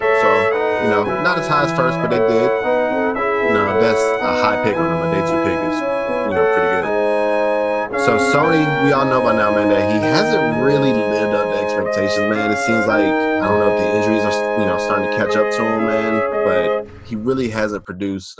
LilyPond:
<<
  \new Staff \with { instrumentName = "trumpet" } { \time 4/4 \tempo 4 = 114 e''4 fis''4 gis''2 | fis''2 e''4 fis''4~ | fis''4 gis''2. | fis''4 gis''2 f''4 |
g''4 gis''2 g''4 | gis''2~ gis''8 dis''4 f''8~ | f''8 g''4 gis''2~ gis''8~ | gis''4 dis''4 e''4 dis''4 | }
  \new Staff \with { instrumentName = "horn" } { \time 4/4 cis''4 b'2~ b'8 cis''16 dis''16 | cis''4 b'8 a'8 gis'4 cis''4 | b'2. cis''4~ | cis''4 c''2 gis'4 |
ais'4 c''2 ais'4 | c''2.~ c''8 cis''8 | c''8 ais'4 c''2~ c''8~ | c''2 cis''4. c''8 | }
  \new Staff \with { instrumentName = "trombone" } { \time 4/4 a'4 dis'4 e'2~ | e'4 dis'4 e'2 | dis'4 e'2. | a'4 dis'2 cis'4~ |
cis'4 dis'2.~ | dis'2~ dis'8 gis'4.~ | gis'8 dis'2.~ dis'8~ | dis'4 gis'2. | }
  \new Staff \with { instrumentName = "tuba" } { \time 4/4 a4. gis8 fis4 e4 | a4 b8 c'8 cis'8 b8 a4 | b4 e4 e'8 dis'8 cis'8 b8 | a4 gis2 cis'8 c'8 |
ais4 c'8 cis'8 dis'4 dis4 | gis2.~ gis8 cis'8~ | cis'8 dis'4 gis2~ gis8~ | gis2 cis'4 gis4 | }
>>